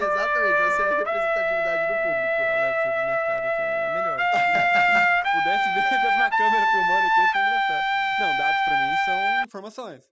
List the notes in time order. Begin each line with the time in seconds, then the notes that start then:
0.00 D5
1.05 E5
4.18 F5
5.24 G5
6.31 A5
7.33 G5